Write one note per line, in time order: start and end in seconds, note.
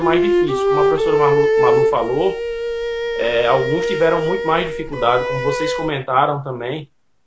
0.00 0.47 F4
0.47 0.96 G4
0.96 1.94 A4
1.96 4.91 A#4
4.92 5.90 B4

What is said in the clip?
mais difícil. Como a professora Malu, Malu falou, é, alguns tiveram muito mais dificuldade, como vocês comentaram também.